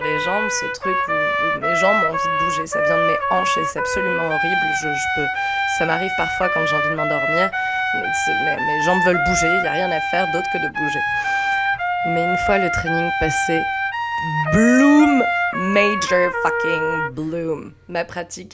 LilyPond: \new Staff \with { instrumentName = "trumpet" } { \time 4/4 \tempo 4 = 112 b'4. cis''8 d''4 e''4 | cis''4 d''4 cis''4 b'4 | g''4 fis''4 g''4 fis''4 | d''4 e''4 fis''4 g''4 |
a''4 f''4 g''2 | gis''4 g''4 f''2 | g''2 ais''4 dis''4 | f''4 cis''4 c''8 ais'4. | }